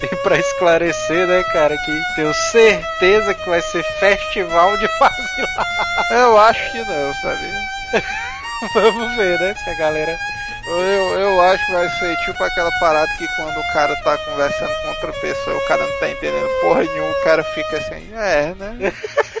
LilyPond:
\new Staff \with { instrumentName = "violin" } { \time 4/4 \tempo 4 = 107 cis''4. dis''8 e''4 fis''4 | e''8 dis''8 e''4 dis''2 | e''4 fis''4 f''4 g''4~ | g''2. ais''4 |
fis''4 gis''2 ais''4 | gis''4 f''4 fis''4 gis''8 fis''8 | f''4 dis''2 cis''4~ | cis''4 c''4 cis''4 dis''4 | }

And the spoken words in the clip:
E pra esclarecer, né, cara, que tenho certeza que vai ser festival de vacilar. Eu acho que não, sabia? Vamos ver, né, se a galera. Eu, eu acho que vai ser tipo aquela parada que quando o cara tá conversando com outra pessoa e o cara não tá entendendo porra nenhuma, o cara fica assim, é, né?